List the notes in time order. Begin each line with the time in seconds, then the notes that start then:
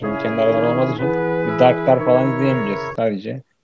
0.00 C#3 C#4 E4 G#4
0.48 D#3
0.98 E3 B3 G#4 B4
1.47 E4
1.96 D#3 A#4 C#5
2.44 C#3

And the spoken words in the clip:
Çünkü kendi araları olmadığı için bir Dark'lar falan izleyemeyeceğiz sadece.